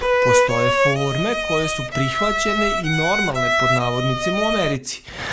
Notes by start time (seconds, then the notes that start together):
0.01 B4
0.48 C#5
0.95 D#5
1.91 E5
2.83 F#5
3.35 E5
3.79 D#5